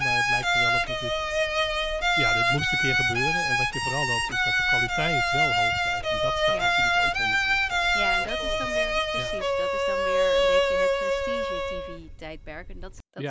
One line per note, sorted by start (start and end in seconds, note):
0.00 0.43 G#5
0.43 0.85 F5
0.86 2.01 D#5
2.01 2.58 F5
2.58 3.15 F#5
3.15 3.72 G#5
3.72 4.29 A#5
4.31 4.88 F#5
4.88 6.02 F5
6.03 6.59 D#5
6.59 7.14 F5
7.14 7.69 G5
7.69 8.26 F5
8.28 9.41 D#5
9.41 11.98 C#5